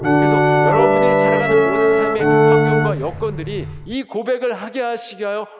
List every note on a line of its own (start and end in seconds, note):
0.00 0.74 D3
0.00 1.44 D4
0.00 0.72 F#4
0.00 0.72 F#5
0.72 1.47 G3
0.72 1.45 B4
0.72 2.18 E5
1.44 2.19 A3
1.44 2.17 C#4
1.44 2.95 A4
2.19 2.92 D3
2.19 2.93 A3
2.19 2.92 F#5